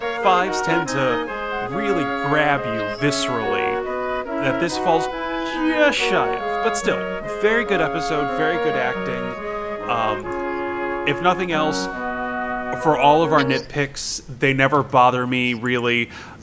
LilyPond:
<<
  \new Staff \with { instrumentName = "flute" } { \time 4/4 \tempo 4 = 141 f''4 fis''4 gis''4. fis''8 | f''2 dis''4 e''4 | fis''4 dis''4 e''4 fis''4 | gis''2 fis''4 f''4 |
dis''2 f''2~ | f''4 dis''2. | cis''2. ais'4 | dis''2. cis''4 | }
  \new Staff \with { instrumentName = "oboe" } { \time 4/4 cis''8 c''8 ais'4 dis''4 c''4 | cis''2 c''4 cis''4~ | cis''4 b'4 ais'4 b'4~ | b'2 cis''2~ |
cis''4 c''4 cis''2~ | cis''2. c''4 | gis'2. fis'4~ | fis'1 | }
  \new Staff \with { instrumentName = "clarinet" } { \time 4/4 ais'8 gis'8 fis'8 f'8 dis'4 gis'4~ | gis'1 | fis'2 e'4 fis'4 | e'4 dis'4 fis'4 gis'4 |
ais'4 gis'2. | ais'2 gis'4. fis'8 | f'2. cis'4 | b2. cis'4 | }
  \new Staff \with { instrumentName = "bassoon" } { \time 4/4 ais4 dis'8 cis'8 c'8 ais8 gis4 | cis'2 gis4 cis'4 | ais4 b4 cis'4 dis'4 | e'4 b4 ais4 gis4 |
fis4 gis4 cis4 cis'8 c'8 | ais8 gis8 fis4 gis4 gis,4 | cis2. fis4 | b,2 b4 ais4 | }
>>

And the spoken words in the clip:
fives tend to really grab you viscerally. That this falls just shy of, but still, very good episode, very good acting. Um, if nothing else, for all of our nitpicks, they never bother me really